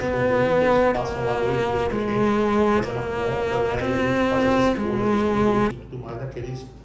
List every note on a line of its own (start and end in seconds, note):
0.00 0.95 B3
0.95 1.90 A#3
1.90 2.83 G#3
2.83 3.78 A#3
3.80 4.75 C4
4.76 5.71 G#3